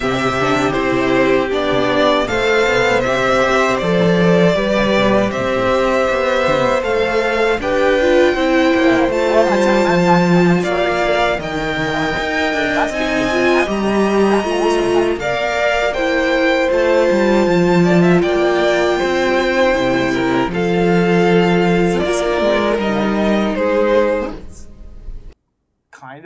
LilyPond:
<<
  \new Staff \with { instrumentName = "violin" } { \time 4/4 \tempo 4 = 79 e''4 c''4 d''4 f''4 | e''4 d''2 e''4~ | e''4 f''4 g''2 | a''2 f''4 g''4~ |
g''4 gis''4 ais''2 | f''4 g''4 a''2 | g''2. f''4~ | f''4 d''4 dis''4 c''4 | }
  \new Staff \with { instrumentName = "violin" } { \time 4/4 g'2. c''4~ | c''2 b'4 c''4~ | c''2 b'4 c''4~ | c''2 d''4 dis''4~ |
dis''1 | d''4 c''2~ c''8 d''16 e''16 | d''4 c''4. ais'8 a'4~ | a'4 ais'2 gis'4 | }
  \new Staff \with { instrumentName = "viola" } { \time 4/4 c'8 d'8 e'4 d'4 a'4 | g'4 a'4 g'2~ | g'4 a'4 g'8 f'8 e'4 | f'2. ais'4~ |
ais'4 dis'8 f'8 g'4 f'4 | ais'4 e'4 f'2~ | f'2 e'4 f'4~ | f'2 dis'2 | }
  \new Staff \with { instrumentName = "cello" } { \time 4/4 c4 c'4 b4 a8 b8 | c'4 f4 g4 c'4 | b4 a4 d'4 c'8 ais8 | a8 g8 f4 ais4 dis4 |
dis'8 d'8 c'4 g4 a4 | ais2 a8 g8 f4 | ais4 c'4 c4 f4~ | f4 ais8 gis8 g4 gis4 | }
>>